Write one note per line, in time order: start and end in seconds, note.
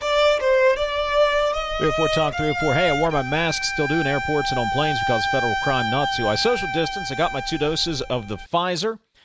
0.01 0.39 D5
0.40 0.76 C5
0.76 1.53 D5
1.53 2.30 D#5
2.32 3.09 F5
3.10 8.46 G5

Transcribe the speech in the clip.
304 Talk 304. Hey, I wore my mask, still do in airports and on planes because federal crime not to. I social distance. I got my two doses of the Pfizer